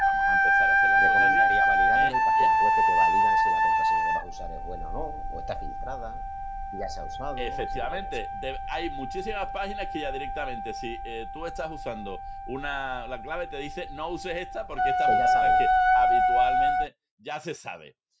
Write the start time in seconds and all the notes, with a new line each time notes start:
0.00 G5
2.12 A5
4.21 G5
14.75 F#5